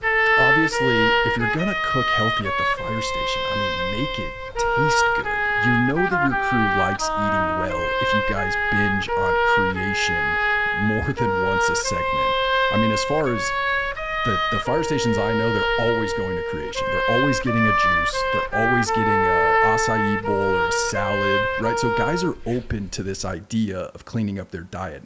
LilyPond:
\new Staff \with { instrumentName = "oboe" } { \time 4/4 \tempo 4 = 86 a'4 ais'4 gis'16 dis''4~ dis''16 cis''8 | c''2~ c''8 ais'4 gis'8~ | gis'8 g'16 f'16 g'4 dis'4 c''4 | gis'4 ais'4 gis'2 |
ais'4 c''2 cis''4 | dis''4 ais'2. | c''4 d''4 c''8 g'8 a'4~ | a'4 ais'4 c''4 ais'4 | }